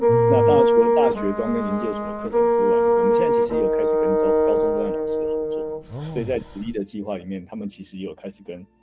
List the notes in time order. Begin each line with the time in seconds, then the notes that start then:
0.00 A#3
1.14 G#3
2.31 A#3
3.49 D#3